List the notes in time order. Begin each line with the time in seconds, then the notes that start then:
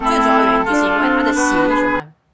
0.00 A3 C4 E4 A4
0.64 D4 F4
1.00 C4
1.34 B3 F#4 B4
1.69 G#4